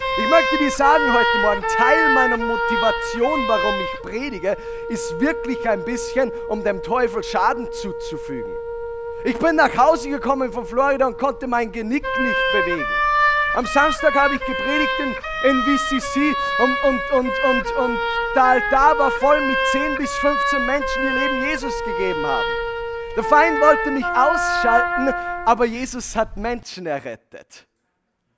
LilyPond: \new Staff \with { instrumentName = "oboe" } { \time 4/4 \tempo 4 = 75 c''4 ais'4 a'4 ais'4 | c''4 ais'2.~ | ais'1~ | ais'2. c''4 |
d''4 dis''8 cis''8 c''4 dis''4 | cis''4. c''8 ais'4 gis'8 ais'8 | c''4 cis''4 c''4 ais'4~ | ais'4 a'4 f'2 | }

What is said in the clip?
Ich möchte dir sagen heute Morgen, Teil meiner Motivation, warum ich predige, ist wirklich ein bisschen, um dem Teufel Schaden zuzufügen. Ich bin nach Hause gekommen von Florida und konnte mein Genick nicht bewegen. Am Samstag habe ich gepredigt in, in VCC und, und, und, und, und der Altar war voll mit 10 bis 15 Menschen, die ihr Leben Jesus gegeben haben. Der Feind wollte mich ausschalten, aber Jesus hat Menschen errettet.